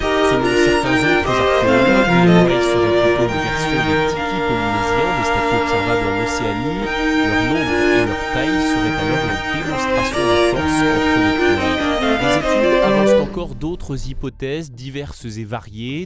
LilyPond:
<<
  \new Staff \with { instrumentName = "violin" } { \time 4/4 \tempo 4 = 145 dis''4 ais''4 g''4 dis''4 | f''4. dis''8 d''2 | g''2 f''2~ | f''1~ |
f''8 g''4.~ g''16 gis''4~ gis''16 g''8~ | g''1 | gis''8 ais''4 g''2~ g''8~ | g''4 f''4 dis''8 d''4. | }
  \new Staff \with { instrumentName = "violin" } { \time 4/4 ais'2. c''4~ | c''4 ais'8 a'8 ais'2~ | ais'1~ | ais'1~ |
ais'1~ | ais'2.~ ais'8 c''8~ | c''8 d''4 ais'2~ ais'8 | dis''4. d''8 c''4. b'8 | }
  \new Staff \with { instrumentName = "viola" } { \time 4/4 g'4 f'4 dis'8 f'8 g'4 | c'4 f'2. | dis'2 d'2~ | d'1~ |
d'8 dis'2 f'4 dis'8~ | dis'1~ | dis'8 f'4 dis'2 f'8 | dis'8 d'8 c'8 d'8 dis'8 f'8 g'4 | }
  \new Staff \with { instrumentName = "cello" } { \time 4/4 dis'4 d'4 dis'8 d'8 c'8 ais8 | a8 g8 f4 ais4 ais,4 | dis2 ais2~ | ais1~ |
ais8 dis'2 d'4 dis'8~ | dis'4. dis4 dis'8. d'16 c'8~ | c'8 ais4 dis4 dis'4 d'8 | c'8 ais8 a8 b8 c'4 g4 | }
>>